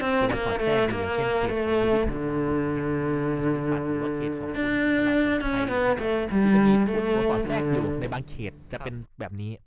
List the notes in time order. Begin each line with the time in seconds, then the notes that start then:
0.00 C4
0.32 A#3
0.59 A3
0.91 A#3
1.49 A3
2.08 D3
4.54 D4
5.40 C#4
5.68 B3
5.99 A3
6.31 G3
6.86 A3
7.44 D3